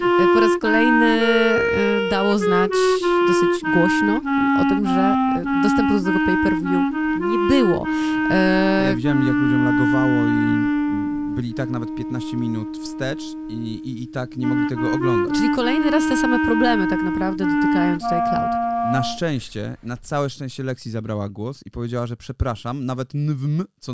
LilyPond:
\new Staff \with { instrumentName = "clarinet" } { \time 4/4 \tempo 4 = 100 f'4 dis'4 ais'2 | gis'8 fis'8 f'4 dis'4 cis'4 | c'4 cis'4 dis'4 cis'8 dis'8 | f'4 dis'2 d'4~ |
d'2. dis'4~ | dis'1 | d'8 dis'8 f'8 d'8 dis'2~ | dis'4 d'4 ais2 | }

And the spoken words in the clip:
E, Po raz kolejny dało znać dosyć głośno o tym, że e, dostępu do tego pay-per-view nie było. E, Ja widziałem, jak ludziom lagowało i mm, byli tak nawet 15 minut wstecz i, i, i tak nie mogli tego oglądać. Czyli kolejny raz te same problemy tak naprawdę dotykają tutaj cloud. Na szczęście, na całe szczęście Lexi zabrała głos i powiedziała, że przepraszam, nawet nwm, co